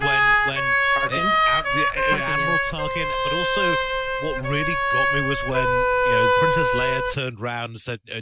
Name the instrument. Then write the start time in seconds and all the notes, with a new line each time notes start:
oboe
0.00 G#4
0.54 C#5
1.11 D#5
1.64 C#5
1.95 C5
2.16 C#5
2.77 C5
4.43 C#5
5.52 B4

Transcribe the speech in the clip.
when when Tarkin? uh, the, uh, Tarkin, Admiral Tarkin, but also what really got me was when you know Princess Leia turned around and said "A